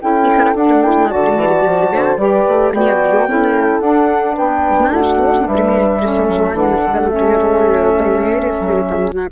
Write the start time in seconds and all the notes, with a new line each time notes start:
0.00 C#4 E4 A4 G5
0.54 D4 F#5
0.82 E4 G5
1.09 D3 F#4 D5 A5
1.35 E3
1.65 F3
1.92 D3 C5
2.17 G3 G4 B4 D5
2.48 A3
2.73 B3 F#4 D5 G5
3.27 C#4 E4 A4
3.80 D4 F#5
4.34 B3 B4 G5
4.89 A3 F#4 F#5
5.47 G3 B4 E5
6.01 C#4 A4
6.28 F#3
6.52 E3 D4 F#5
6.84 D3
6.94 A3
7.09 C#4 E5
8.60 F#3
8.89 G#4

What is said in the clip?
И характеры можно примерить на себя, они объемные, знаешь, сложно примерить при всем желании на себя, например, роль Дайнерис или там, не знаю,